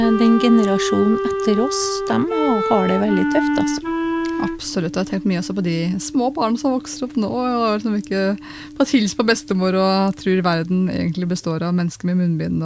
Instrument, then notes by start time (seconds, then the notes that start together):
clarinet
0.01 G4
2.27 A4
3.04 D4
3.81 E4
4.57 D4